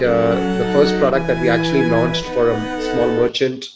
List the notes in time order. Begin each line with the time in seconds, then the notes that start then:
0.00 F#3 C#4 A4 F#5
0.61 D#4
1.12 E3 E4 B4 G#5
2.23 B3 D#4 F#5
2.76 A4